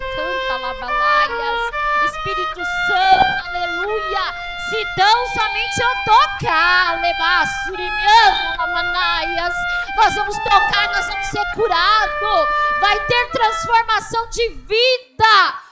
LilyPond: \new Staff \with { instrumentName = "oboe" } { \time 4/4 \tempo 4 = 140 c''2 d''4 ais'4 | d''4 dis''4 f''4 g''4 | f''4 dis''4 f''2 | g''2. gis''4 |
g''2 gis''4 g''4 | f''4 gis''8 g''8 f''4 g''4 | a''4 f''4 g''8 f''8 dis''4 | d''2. e''4 | }